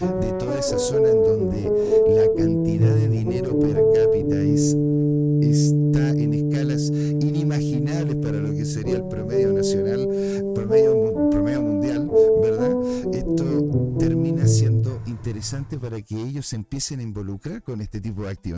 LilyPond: \new Staff \with { instrumentName = "tuba" } { \time 4/4 \tempo 4 = 129 fis4 cis'8 b8 a4 fis8 gis8 | a4 e4 a,4 fis8 d8 | a4 d2.~ | d1~ |
d2. fis4 | g2. a4 | d'2 a4 b4 | fis8 e8 d8 b,8 e4 a,4 | }